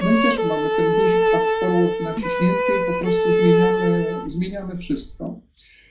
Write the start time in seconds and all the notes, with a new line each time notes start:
0.00 C#5
0.36 A4
2.21 B4
3.04 A4